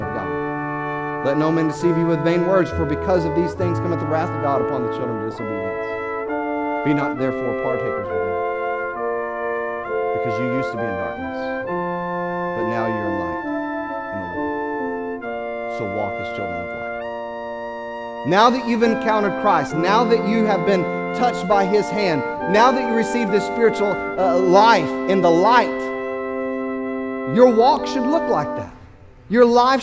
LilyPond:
<<
  \new Staff \with { instrumentName = "trumpet" } { \time 4/4 \tempo 4 = 67 d''2 b'2 | a'2 e''4 f''4 | e''4 f''4 d''4 f''4 | g''4 a''2.~ |
a''4 f''2 ais''4~ | ais''4 g''4 f''2~ | f''4 g''4 f''4 e''4~ | e''2. d''4 | }
  \new Staff \with { instrumentName = "horn" } { \time 4/4 a'2. gis'4 | e'2 a'2 | c''2 ais'4 c''4 | d''8 c''2~ c''8 e''4 |
a'4 d''2.~ | d''4 c''4 a'2 | ais'4 g'2.~ | g'1 | }
  \new Staff \with { instrumentName = "trombone" } { \time 4/4 fis'2 e'4. d'8 | cis'2 e'4 d'4 | g'4 f'2.~ | f'8 e'8 f'2 e'4 |
f'1~ | f'4 e'4 c'2 | d'2. c'4~ | c'2. d'4 | }
  \new Staff \with { instrumentName = "tuba" } { \time 4/4 d2 e4 e,4 | a,4 a4 cis'4 d'4 | c'8 ais8 a4 ais4 a4 | ais8 c'8 f4 f'8 e'8 d'8 cis'8 |
d'8 c'8 ais2.~ | ais4 c'4 f2 | ais4 b2 c'4~ | c'2. b4 | }
>>